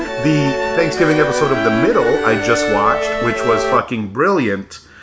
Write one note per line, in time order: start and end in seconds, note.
0.00 0.97 A3
0.00 0.96 C#5
0.00 0.94 A5
0.06 1.44 F#4
0.96 1.45 B3
0.96 1.43 D5
0.96 1.90 G5
1.44 1.90 C#4
1.44 1.91 E4
1.44 1.90 E5
1.90 2.84 D4
1.90 2.15 F#4
1.90 2.37 A4
1.90 2.85 F#5
2.15 2.38 G4
2.39 3.33 A4
2.39 3.32 D5
2.85 3.78 A3
2.85 3.78 E5
3.32 3.78 G4
3.32 3.78 C#5